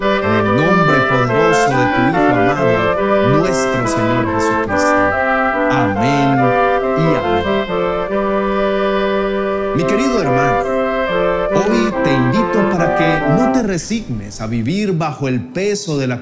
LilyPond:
<<
  \new Staff \with { instrumentName = "flute" } { \time 4/4 \tempo 4 = 141 d''2 e''4. f''8 | g''4 f''4 e''8 d''4. | e''2 c''4 d''4 | e''4. f''16 g''16 f''2 |
e''4 f''8 e''8 d''2~ | d''2. e''4 | f''4 e''4 d''2 | c''2 d''4 e''4 | }
  \new Staff \with { instrumentName = "oboe" } { \time 4/4 b'8 c''8 d''2 c''4 | b'4 a'8 b'8 c''4 b'4 | c''4 b'4 a'4 g'4~ | g'2 c''4 d''4 |
c''2. b'4~ | b'2. c''4 | d''4 c''2 b'4 | g'4 a'4 g'2 | }
  \new Staff \with { instrumentName = "clarinet" } { \time 4/4 g'2. a'4 | d'8 e'8 fis'8 g'8 a'4 g'4~ | g'4 e'2 d'4 | c'4 d'4 a'4 g'4~ |
g'4 f'8 g'8 a'4 g'4~ | g'1~ | g'2 a'4 g'8 f'8 | e'4 f'4 b4 c'4 | }
  \new Staff \with { instrumentName = "bassoon" } { \time 4/4 g8 a8 b8 g8 c'8 b8 a4 | b8 cis'8 d'4 f4 g4 | c4 gis4 a4 b4 | c'4 b4 a4 b4 |
c'8 b8 a8 g8 f4 g4~ | g2. c'4 | b4 c'4 f4 g4 | c4 f8 g8 f8 e8 d8 c8 | }
>>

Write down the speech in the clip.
en el nombre poderoso de tu Hijo amado, nuestro Señor Jesucristo. Amén y amén. Mi querido hermano, hoy te invito para que no te resignes a vivir bajo el peso de la